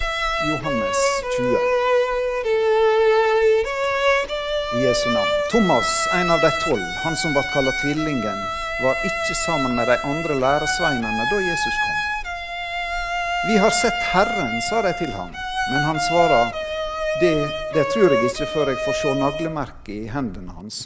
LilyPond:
\new Staff \with { instrumentName = "violin" } { \time 4/4 \tempo 4 = 98 e''4 cis''4 b'2 | a'2 cis''4 d''4~ | d''4 e''2 fis''4~ | fis''4 e''2.~ |
e''4 fis''4 gis''2 | f''1~ | f''4 fis''4 f''4 dis''4~ | dis''4 cis''4 dis''2 | }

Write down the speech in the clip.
Johannes 20. I Jesu navn. Thomas, en av de tolv, han som ble kalt tvillingen, var ikke sammen med de andre læresveinene da Jesus kom. Vi har sett Herren, sa de til ham, men han svarer, det, det tror jeg ikke før jeg får se naglemerket i hendene hans